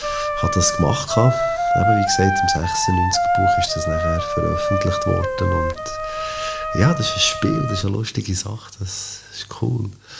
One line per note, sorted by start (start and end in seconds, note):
0.01 1.05 D5
1.08 1.56 E5
1.56 2.06 F5
2.06 2.58 G5
2.61 3.13 A5
3.13 3.65 F5
3.67 4.17 D#5
4.17 5.21 D5
5.21 5.73 C5
5.74 7.83 D#5